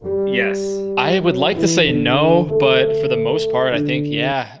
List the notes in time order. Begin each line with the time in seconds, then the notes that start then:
0.03 G3
1.23 F#3
1.55 E3
1.86 D3
2.48 A3
3.71 D3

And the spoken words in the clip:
Yes. I would like to say no, but for the most part, I think yeah.